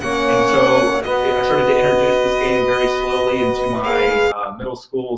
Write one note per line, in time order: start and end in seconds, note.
0.00 1.04 A#3
0.00 1.03 C#4
0.00 1.03 C#5
0.00 1.02 F#5
1.03 3.84 B3
1.03 3.83 F#4
1.03 4.32 B4
1.03 3.83 D#5
3.83 4.09 A#3
3.83 4.32 G#4
3.83 4.32 F5
4.09 4.32 G#3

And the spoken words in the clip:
And so I started to introduce this game very slowly into my uh, middle school